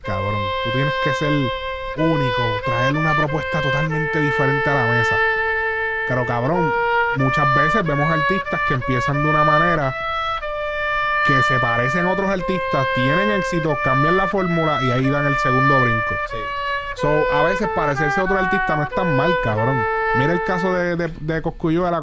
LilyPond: \new Staff \with { instrumentName = "oboe" } { \time 4/4 \tempo 4 = 92 c''2. b'4 | c''8 d''8 c''4 a'2~ | a'2 ais'4 d''4 | cis''4 d''8 cis''8 d''4 e''4 |
d''2. c''4~ | c''4 d''4 e''4 d''4~ | d''4 cis''4 b'4 a'8 g'8 | fis'4 b'4 a'2 | }